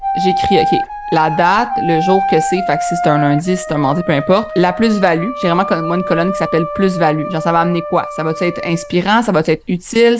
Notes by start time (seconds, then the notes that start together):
0.00 G5
0.87 G#5
1.69 G5
2.55 F5
3.43 D#5
5.14 D5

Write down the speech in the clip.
j'écris, OK, la date, le jour que c'est, fait que si c'est un lundi, si c'est un mardi, peu importe, la plus-value. J'ai vraiment moi une colonne qui s'appelle plus-value. Genre, ça va amener quoi? Ça va-tu être inspirant? Ça va-tu être utile?